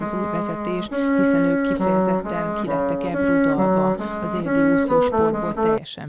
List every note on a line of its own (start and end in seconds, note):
0.00 0.88 G#3
0.90 1.78 C#4
1.78 2.23 F#3
2.23 2.65 G#3
2.65 3.10 C#3
3.13 3.57 C#4
3.57 3.98 F#3
3.98 4.42 G#3
4.44 4.87 C#4
4.87 5.09 B3
5.11 5.32 A3
5.32 5.54 G#3
5.55 5.78 A3